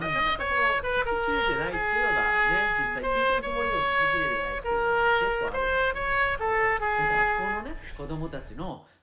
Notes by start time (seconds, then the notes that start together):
0.00 D#5
0.38 C#5
0.83 B4
1.05 A#4
1.72 G#4
3.02 C5
3.42 C#5
4.64 A#4
5.53 C5
5.94 C#5
6.39 A4
6.80 G#4